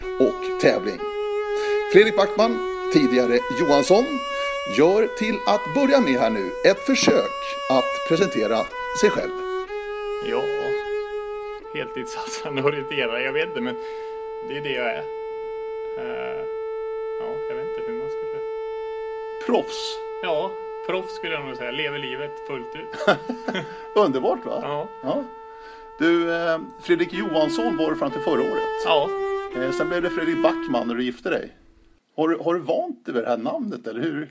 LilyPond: \new Staff \with { instrumentName = "violin" } { \time 4/4 \tempo 4 = 62 fis'4 gis'4. fis'4 b'8 | cis''4 b'2 cis''4~ | cis''4 b'8 fis'8 gis'2 | a'1~ |
a'1~ | a'1~ | a'1 | e'4 a'4 g'8 f'8 e'4 | }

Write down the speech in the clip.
och tävling. Fredrik Backman tidigare Johansson, gör till att börja med här nu ett försök att presentera sig själv. Ja, heltidssatsande orienterare, jag vet inte, men det är det jag är. Uh, ja, jag vet inte hur man skulle... Proffs? Ja, proffs skulle jag nog säga. Lever livet fullt ut. Underbart va? Ja. ja. Du, eh, Fredrik Johansson var du fram till förra året. Ja. Eh, sen blev det Fredrik Backman när du gifte dig. Har du, har du vant dig vid det här namnet eller hur?